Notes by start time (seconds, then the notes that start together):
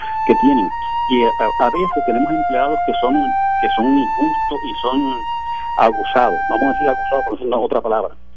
0.00 A5
0.69 A#5
1.74 C6
1.90 F5
3.12 G5
3.82 A5
4.53 A#5
5.91 G5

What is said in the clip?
que tienen. Y a, veces tenemos empleados que son que son injustos y son abusados. Vamos a decir abusados por decir otra palabra.